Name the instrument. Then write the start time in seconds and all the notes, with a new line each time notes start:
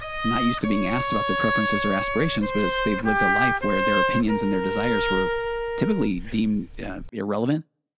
oboe
0.00 D#5
0.63 C#5
2.41 C5
3.04 G4
3.61 C5
4.27 A#4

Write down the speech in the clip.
not used to being asked about their preferences or aspirations, but it's they've lived a life where their opinions and their desires were typically deemed uh, irrelevant,